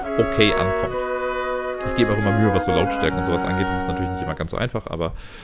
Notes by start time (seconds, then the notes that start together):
0.00 C#4 G#4 C#5 E5
0.47 A#3 F#4
0.87 B3 B4 D#5
1.77 C4 G#4
2.19 C#4 F4 F5
2.41 B3 D#4
2.65 A#3 C#4 C#5
2.85 G#3 B4
3.07 F#3 A#4 F#5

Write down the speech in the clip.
okay ankommt. Ich gebe auch immer Mühe, was so Lautstärken und sowas angeht. Das ist natürlich nicht immer ganz so einfach, aber